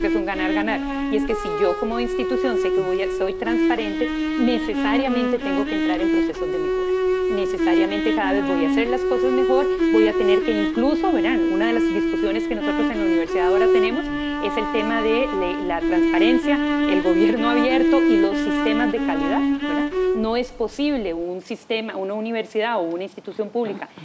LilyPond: \new Staff \with { instrumentName = "viola" } { \time 4/4 \tempo 4 = 95 e'8 dis'8 cis'4 gis'4 fis'4~ | fis'4. e'8 dis'4. cis'8 | b8 cis'8 dis'8 e'8 fis'2 | e'8 dis'8 cis'4 fis'4. e'8 |
fis'8 dis'8 e'2. | d'8 e'8 fis'4 d'2~ | d'4 e'4 d'4 e'8 d'8 | e'4 d'4 cis'4 d'8 fis'8 | }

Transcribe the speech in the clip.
que es un ganar-ganar, y es que si yo como institución sé que voy soy transparente, necesariamente tengo que entrar en procesos de mejora necesariamente cada vez voy a hacer las cosas mejor, voy a tener que incluso, verán, una de las discusiones que nosotros en la universidad ahora tenemos es el tema de la transparencia, el gobierno abierto y los sistemas de calidad. No es posible un sistema, una universidad o una institución pública